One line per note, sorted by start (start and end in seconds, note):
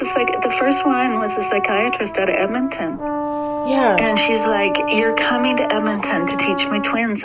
0.00 2.00 F#4
2.00 2.98 E4
2.98 5.98 D4
6.01 6.99 C#4